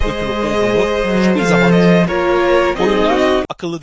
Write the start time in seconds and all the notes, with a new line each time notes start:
0.00 G#3 G#4 C5 D#5
1.03 F#3
1.34 F3 A4 F5
1.71 D#5
2.07 A#3 F4 A#4 C#5
2.74 C4 D#4 G#4 D#5
3.09 F#4